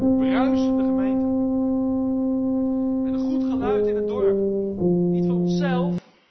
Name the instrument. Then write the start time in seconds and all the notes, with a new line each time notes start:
tuba
0.00 C4
3.61 G#3
4.17 G3
4.79 F3